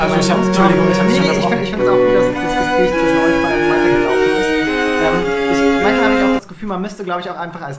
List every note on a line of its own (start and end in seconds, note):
0.00 1.74 F#3
0.00 1.75 F#4
0.00 1.75 A#4
0.00 1.75 C#5
1.75 2.33 B2
1.75 2.92 D4
1.75 2.32 F#4
1.75 2.34 B4
2.32 2.93 B3
2.32 3.47 B4
2.32 2.91 F#5
2.91 3.51 C#4
2.91 3.48 E4
2.91 4.08 G#5
3.47 4.09 D4
3.47 4.06 F4
3.47 4.64 A#4
4.06 4.67 D#4
4.06 4.34 F#4
4.06 5.24 F#5
4.34 5.21 D#4
4.64 5.22 C4
4.64 6.39 G#4
5.22 5.80 C#4
5.22 5.82 C#4
5.22 6.39 F5
5.82 6.39 C4